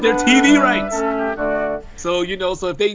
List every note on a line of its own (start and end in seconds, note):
0.00 0.23 B3
0.00 0.89 D4
0.00 0.91 B4
0.00 0.46 F#5
0.27 0.46 A3
0.46 0.91 G3
0.46 1.36 E5
0.89 1.35 A3
0.89 1.34 C#4
0.89 1.13 A4
1.18 1.36 G4
1.35 1.80 D3
1.35 1.80 A3
1.35 1.81 F#4
1.35 1.82 D5